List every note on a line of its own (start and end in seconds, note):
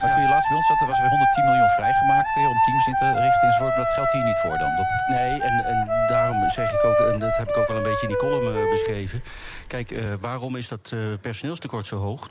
0.00 0.43 G5
0.43 0.88 A5
0.90 1.35 G5
1.35 1.80 F5
1.81 2.23 G5
2.23 2.91 A5
2.91 3.14 G5
3.14 3.59 F5
3.59 4.48 E5
4.48 5.39 F#5
5.39 5.62 G5
5.62 5.85 F#5
5.87 6.30 E5
6.30 6.52 F#5
6.56 6.71 E5
6.71 7.16 D5
7.20 7.42 E5
7.46 7.67 D5
7.67 8.09 C#5
8.09 8.53 B4
8.53 8.98 A4